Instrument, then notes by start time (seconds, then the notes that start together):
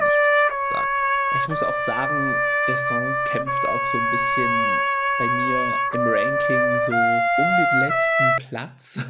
trumpet
0.00 D5
0.50 C#5
1.49 D5
3.46 C#5
5.92 D5
6.90 F5
7.89 E5